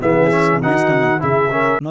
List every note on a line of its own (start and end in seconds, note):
0.00 0.60 E3
0.00 0.30 B3
0.00 0.60 G#4
0.00 0.61 E5
0.30 0.60 C#4
0.60 1.21 D#3
0.60 1.19 D#4
0.60 1.20 F#4
0.60 1.22 F#5
1.19 1.79 C#3
1.19 1.49 E4
1.19 1.51 G#4
1.19 1.79 E5
1.50 1.79 C#4
1.50 1.79 A#4